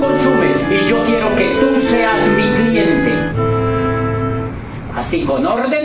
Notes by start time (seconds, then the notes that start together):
0.00 D3 F#4 A4 D5
0.60 E3 D4 G#4
0.92 F#3 A4
1.21 G#3 B3 B4
1.51 A3 C4 C5
1.83 E4 A4
2.10 D3 F4 B4
2.42 B3
2.72 E3 E4 G#4
3.02 D4
3.32 A2 C4 E4 A4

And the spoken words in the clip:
consumes y yo quiero que tú seas mi cliente. Así con orden